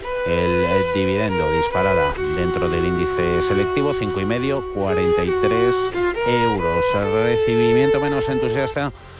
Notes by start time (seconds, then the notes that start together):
0.03 B4
1.28 A#4
1.71 B4
2.16 F#4
4.86 G#4
5.27 F#4
5.93 F4
6.14 A#4
6.58 B4
7.03 A4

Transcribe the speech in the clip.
el eh, dividendo disparada dentro del índice selectivo, 5,5, 43 euros. recibimiento menos entusiasta